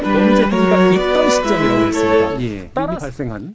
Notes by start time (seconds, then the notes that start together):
0.00 G3 D4 B4
0.50 F#3 F#4 A#4 C#5
0.94 B3 B4 D5
1.42 G#3 E4 E5
1.89 A3 A4 C#5